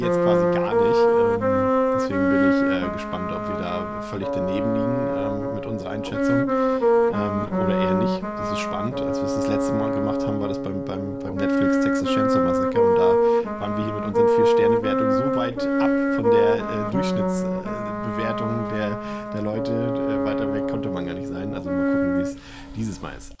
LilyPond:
\new Staff \with { instrumentName = "bassoon" } { \time 4/4 \tempo 4 = 86 f4 ais4 c'4 cis'4 | gis2 cis2~ | cis8. cis'8 c'8 ais8 gis8 fis4 gis16~ | gis8. cis2.~ cis16~ |
cis16 cis'4 c'4 ais4 gis8.~ | gis16 ais4 c'4 cis'4 ais8 gis16~ | gis16 fis4 gis2~ gis8. | cis2. cis'4 | }